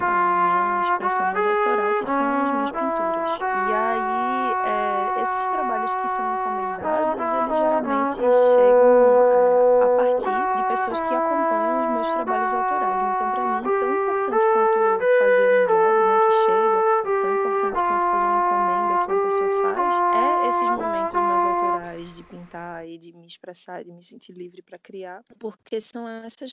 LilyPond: \new Staff \with { instrumentName = "trombone" } { \time 4/4 \tempo 4 = 88 f'4. fis'8 gis'4 cis'4 | e'4 fis'2.~ | fis'2 dis'8 e'8 dis'8 cis'8 | b2. fis'4 |
e'2 fis'2 | g'4 a'4 b'4 a'4~ | a'4 g'4 f'2 | g'4 f'4. e'8 f'4 | }